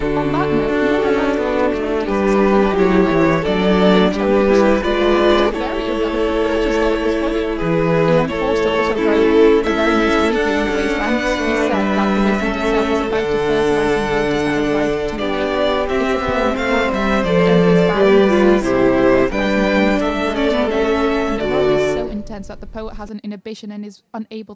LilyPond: <<
  \new Staff \with { instrumentName = "violin" } { \time 4/4 \tempo 4 = 87 a'2. b'4 | cis''4 d''4 b'4 d''4 | cis''2. b'4 | cis''4 a'4 e''4 fis''4~ |
fis''4 e''2 fis''4~ | fis''2 d''4 e''4 | f''8 e''8 d''2 c''4 | g''4 e''8 d''8 e''4 d''4 | }
  \new Staff \with { instrumentName = "violin" } { \time 4/4 fis'2. g'4~ | g'4 a'4 g'4 b'4 | a'2. gis'4 | a'4 e'4 a'2 |
b'2 a'2~ | a'2 g'2 | c''2 b'4 g'4 | b'4 a'2. | }
  \new Staff \with { instrumentName = "viola" } { \time 4/4 d'1 | e'4 d'4. e'8 f'4 | e'1~ | e'4 cis'4 e'4 d'4~ |
d'2 cis'4 d'4~ | d'2. c'4~ | c'4 a'4 g'8 f'8 e'4 | d'4. cis'16 b16 cis'4 fis'4 | }
  \new Staff \with { instrumentName = "cello" } { \time 4/4 d4 d'8 cis'8 b8 a8 g4 | fis8 e8 fis4 g4 gis4 | a2. e4 | a2 cis'4 d'8 cis'8 |
b8 a8 g4 a4 d4~ | d2 b4 c'8 b8 | a8 g8 f4 g4 c4 | g4 a2 d4 | }
>>